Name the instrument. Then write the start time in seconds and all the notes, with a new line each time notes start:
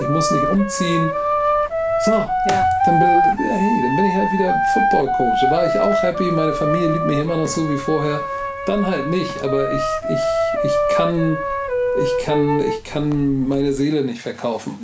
flute
0.00 D5
0.57 C#5
1.12 D5
1.69 E5
2.26 F#5
2.78 G5
3.36 A5
4.46 G5
5.05 F#5
5.56 E5
6.13 D5
7.25 C#5
9.44 D#5
10.01 E5
10.56 D5
11.16 C#5
11.68 B4
12.27 A4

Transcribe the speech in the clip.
Ich muss nicht umziehen. So, ja. dann, hey, dann bin ich halt wieder Football-Coach. Da war ich auch happy. Meine Familie liebt mich immer noch so wie vorher. Dann halt nicht. Aber ich, ich, ich kann ich kann, ich kann meine Seele nicht verkaufen.